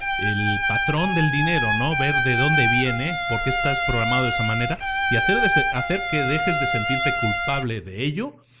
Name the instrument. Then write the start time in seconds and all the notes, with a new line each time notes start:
violin
0.00 G5
0.96 G#5
1.90 G5
2.85 F5
4.79 G5
5.74 F5